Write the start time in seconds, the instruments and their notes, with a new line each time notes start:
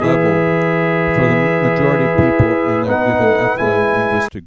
0.00 tuba E3, trombone G#4, horn B4, trumpet E5
2.14 tuba E4
2.87 tuba B3, trombone D#4, trumpet F#5
3.19 tuba A3
3.57 tuba G#3, trombone E4, trumpet G#5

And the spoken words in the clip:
level for the majority of people in their given ethno linguistic